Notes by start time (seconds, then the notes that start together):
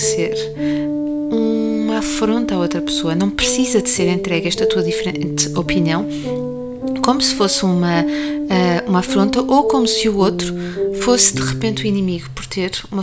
0.00 A3
0.56 D4
3.39 B3
3.96 G3
4.56 A3
5.09 D3
5.65 D4
6.23 B3
6.81 C4
7.36 C#4
7.92 D4
8.50 B3
9.06 C4
9.60 A3
10.17 F3
10.75 G3
11.33 C3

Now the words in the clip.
ser uma afronta a outra pessoa. Não precisa de ser entregue esta tua diferente opinião como se fosse uma, uh, uma afronta ou como se o outro fosse de repente o inimigo por ter uma